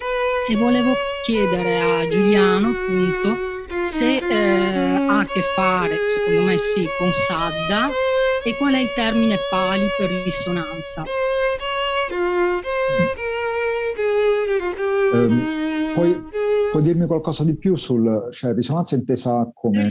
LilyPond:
\new Staff \with { instrumentName = "violin" } { \time 4/4 \tempo 4 = 114 b'4 cis''4. b'8 ais'4 | gis'4 fis'2 f'8 dis'8 | f'4 cis'4 cis''4 gis'4~ | gis'4 cis''4 dis''4 c''4 |
cis''1~ | cis''4 c''4 cis''4 f'4 | c''4 ais'4. gis'4 g'16 f'16 | g'4 dis'2 gis'4 | }